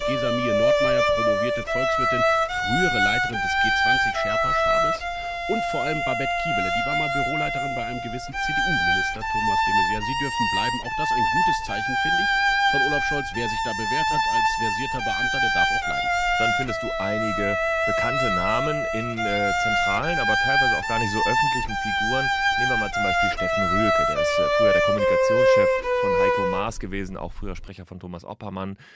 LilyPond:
\new Staff \with { instrumentName = "violin" } { \time 4/4 \tempo 4 = 72 d''2 e''4 fis''4 | g''4 e''4 f''2~ | f''2 g''4 a''4 | ais''4 a''4 g''2 |
a''2 g''4 f''4 | e''2. f''4 | g''4 a''4 g''4. f''8 | e''4 d''4 c''4 b'4 | }